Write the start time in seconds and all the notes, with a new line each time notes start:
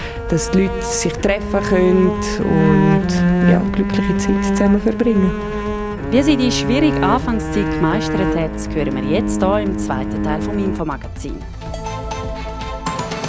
0.00 A#3
1.21 G#3
2.42 G3
3.01 F3
3.60 G3
4.77 G#3
6.00 C#3
7.20 D#3
8.39 G#2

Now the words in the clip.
dass die Leute sich treffen können und ja, glückliche Zeit zusammen verbringen. Wie sie die schwierige Anfangszeit gemeistert hat, hören wir jetzt hier im zweiten Teil vom Infomagazin.